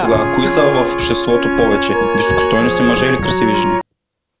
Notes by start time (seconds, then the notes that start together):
0.00 C#3 F4 G#4 C#5
1.27 C#4 C#5 G#5
1.92 A#3
2.22 F#4
2.57 F3 G#4
3.20 F#3 F#4 A#5
3.50 F4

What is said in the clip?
тогава. Кои са в обществото повече? Високостойностни мъже или красиви жени?